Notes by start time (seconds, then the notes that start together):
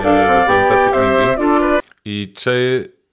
0.00 D4 A4 D5 F5
0.27 C4
0.46 B3 G4 G5
0.92 C4 C5 E5
1.36 D4 F4 A4 D5
1.60 B4